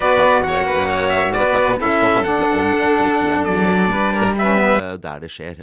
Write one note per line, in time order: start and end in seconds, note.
0.00 0.44 B3
0.00 1.77 F#4
0.00 0.43 B4
0.00 0.42 D5
0.42 1.34 A#3
0.42 0.66 C#5
0.42 1.09 F#5
0.66 0.88 B4
0.89 1.34 C#5
1.09 1.31 E5
1.32 1.80 B3
1.32 1.79 B4
1.32 1.77 D5
1.77 2.25 C#4
1.77 2.22 E4
1.77 3.91 A4
1.77 2.23 E5
2.23 4.35 D4
2.23 3.46 D4
2.23 3.44 F#5
3.44 3.91 F#3
3.44 4.34 D5
3.91 4.79 G3
3.91 4.13 B4
4.13 4.35 A#4
4.38 4.56 C#4
4.38 4.79 B4
4.38 4.79 E5
4.56 4.78 B3